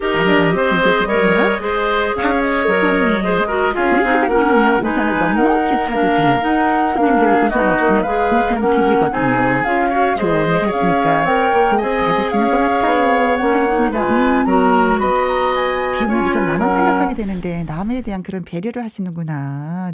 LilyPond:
<<
  \new Staff \with { instrumentName = "flute" } { \time 4/4 \tempo 4 = 112 dis''1 | f''8 dis''2~ dis''8 f''4 | fis''4 gis''4 fis''4 f''4 | fis''4 f''4 dis''4 f''4 |
fis''4 gis''4 f''4 dis''4 | f''4 g''4 gis''4 f''4~ | f''4 fis''4 gis''4 ais''4 | b''8 ais''8 gis''2 fis''4 | }
  \new Staff \with { instrumentName = "oboe" } { \time 4/4 ais'4 c''4 cis''4 c''4 | cis''2 c''8 ais'8 gis'4 | ais'4 b'4 ais'2~ | ais'4. gis'8 fis'4 b'4 |
ais'4 gis'4. cis''8 c''4 | cis''2 dis''4 cis''4~ | cis''2 b'4 ais'4 | dis''2 cis''8 b'8 ais'4 | }
  \new Staff \with { instrumentName = "clarinet" } { \time 4/4 g'4. gis'8 ais'4 gis'4~ | gis'4 ais'4 gis'8 fis'8 f'8 dis'8 | cis'4 dis'2 d'4 | dis'4 d'4 dis'4 gis'4 |
cis'4 dis'4 f'8 fis'8 gis'4~ | gis'4 ais'4 gis'2~ | gis'4 cis'8 dis'8 f'4 fis'4~ | fis'2 f'4 cis'4 | }
  \new Staff \with { instrumentName = "bassoon" } { \time 4/4 dis'8 d'8 c'4 g4 gis4 | cis'4 fis4 gis4 cis'8 c'8 | ais4 gis4 dis4 ais4 | dis'4 ais4 b8 ais8 gis4 |
ais4 c'4 cis'4 gis4 | cis'4 c'8 ais8 c'4 cis'4 | b4 ais4 gis4 fis4 | b2 cis'4 fis4 | }
>>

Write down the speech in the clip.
많이 많이 즐겨주세요. 박수봉님, 우리 사장님은요, 우산을 넉넉히 사두세요. 손님들 우산 없으면 우산 드리거든요. 좋은 일 하시니까 복 받으시는 것 같아요. 하셨습니다. 음. 비 오면 우선 나만 생각하게 되는데 남에 대한 그런 배려를 하시는구나.